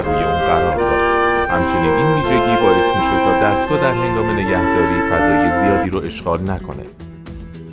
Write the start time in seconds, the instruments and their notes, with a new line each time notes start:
0.00 bassoon G#3, clarinet G#4, oboe C5, flute F5
0.36 clarinet G4
0.73 bassoon A#3, clarinet F4, oboe D5, flute G5
1.48 bassoon C4, clarinet E4, oboe C5
1.82 bassoon A#3
2.19 bassoon A3, clarinet F4, flute F5
2.58 bassoon A#3, flute G5
2.94 bassoon C4, clarinet E4
3.66 bassoon F3, clarinet F4, flute A5
4.41 bassoon C#4, clarinet E4, oboe A4
5.15 clarinet D4, bassoon D4, flute F5
5.48 bassoon C4, clarinet E4